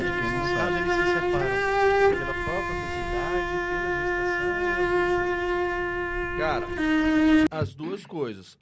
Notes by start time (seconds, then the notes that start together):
0.00 F4
1.40 G4
2.13 F4
6.77 D#4